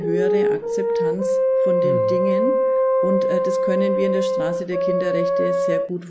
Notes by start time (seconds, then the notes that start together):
0.00 G#4
0.61 A#4
1.17 C5
4.70 C#5